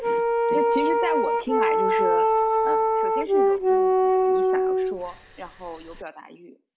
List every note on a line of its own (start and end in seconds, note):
0.00 1.43 A#4
1.46 3.25 A4
3.25 3.57 G4
3.57 5.00 F#4